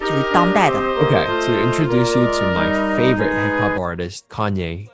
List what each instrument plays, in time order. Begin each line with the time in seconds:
0.00 bassoon D#4, clarinet G4, oboe A#4, flute D#5
0.30 bassoon D4
0.64 bassoon C4, oboe C5
0.94 bassoon A#3
1.25 bassoon A3, clarinet F4
1.87 bassoon A#3, oboe A#4, flute D5
2.21 bassoon G#3
2.52 bassoon G3, clarinet D#4, flute D#5
3.16 bassoon G#3, oboe G#4, flute B4